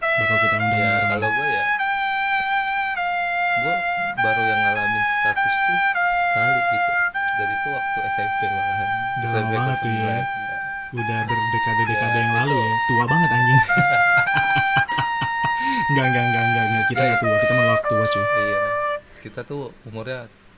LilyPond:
\new Staff \with { instrumentName = "trumpet" } { \time 4/4 \tempo 4 = 101 e''4 f''4 gis''4 g''4~ | g''4 f''2 g''4 | gis''4 g''4 f''2 | g''1~ |
g''2~ g''8 gis''8 ais''4 | gis''4 ais''4 a''4 f''4 | g''4 ais''2 g''4~ | g''8 f''8 dis''4 d''2 | }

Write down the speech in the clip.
bakal kita undang ya orang kalau gue ya gue baru yang ngalamin status tuh sekali gitu dan itu waktu SMP malahan Udah lama banget tuh ya. 9, ya. udah berdekade-dekade Ya, yang lalu ya tua banget anjing Enggak, enggak, enggak, enggak, enggak. Kita Nggak, enggak tua, kita menolak tua cuy. iya kita tuh umurnya